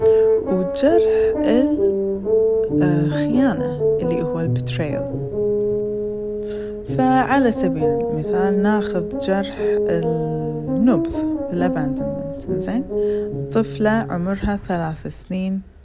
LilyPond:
\new Staff \with { instrumentName = "tuba" } { \time 4/4 \tempo 4 = 135 a4 cis'4 a4 d'4 | g4 a4 d4 d'8 cis'8 | b8 a8 b4 b,4 cis'8 cis8 | gis2.~ gis8 cis8~ |
cis8 cis'8 c'8 ais4 gis4.~ | gis8 cis'4 gis4 ais4. | c'8 e'8 dis'8 cis'8 c'4 cis'4 | fis4 gis4 cis2 | }